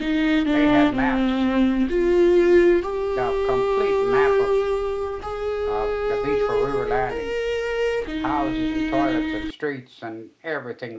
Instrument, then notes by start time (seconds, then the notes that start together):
viola
0.00 D#4
0.45 D4
0.92 C4
1.89 F4
2.82 G4
5.22 G#4
7.10 A#4
8.06 D#4